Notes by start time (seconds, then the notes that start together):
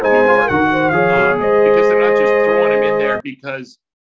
0.00 G#3 D#4 C5 G#5
0.27 F4
0.43 A#4 F#5
0.49 D#3 F#4
0.72 C5
0.89 F3 G#4 C#5 F5
1.16 F#3
1.38 G#3 C5 D#5